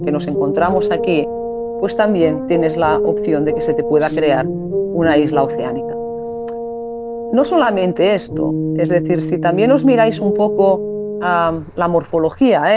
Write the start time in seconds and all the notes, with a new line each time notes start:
0.00 F3
0.33 G3
0.68 G#3
0.95 A#3
2.20 C4
2.51 A#3
2.83 G#3
3.48 A#3
4.07 D#3
4.41 F3
4.70 G3
5.03 D#3
5.31 A#3
8.30 D#3
10.16 G#3